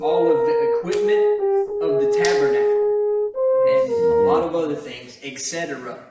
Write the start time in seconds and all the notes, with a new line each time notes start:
0.00 A#4
0.87 G#4
1.39 G4
1.68 G#4
3.34 C5
3.88 A#4